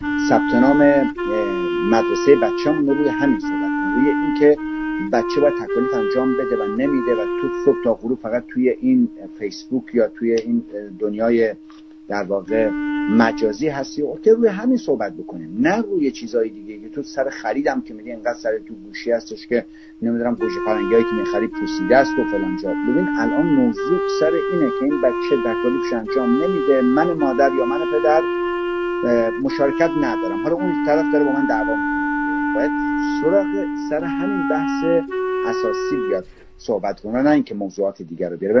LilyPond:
\new Staff \with { instrumentName = "clarinet" } { \time 4/4 \tempo 4 = 53 d'4 f'4. dis'8 d'4 | dis'8 f'8 g'4 f'4 dis'4~ | dis'2. d'4 | dis'1~ |
dis'2 f'4 dis'4 | d'4 g'4 f'4 g'4 | f'2 e'4 d'4~ | d'2 cis'4 fis'4 | }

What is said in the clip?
ثبت نام مدرسه بچه‌مون روی همین صحبت کنیم. روی اینکه بچه باید تکالیف انجام بده و نمیده و تو صبح تا غروب فقط توی این فیسبوک یا توی این دنیای در واقع مجازی هستی. و که روی همین صحبت بکنیم. نه روی چیزهای دیگه که تو سر خریدم که میگه اینقدر سر تو گوشی هستش که نمی‌دونم گوجه فرنگی که می‌خری پوسیده است و فلان جا. ببین الان موضوع سر اینه که این بچه تکالیفش انجام نمیده. من مادر یا من پدر مشارکت ندارم. حالا اون طرف داره با من دعوا می‌کنه دیگه. باید سراغ سر همین بحث اساسی بیاد صحبت کنه نه اینکه موضوعات دیگر رو بیاره.